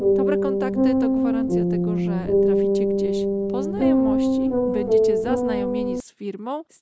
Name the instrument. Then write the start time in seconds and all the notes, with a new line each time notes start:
tuba
0.00 G3
0.75 C4
1.48 F3
2.27 G3
3.78 C4
4.50 B3
4.87 A3
5.26 B3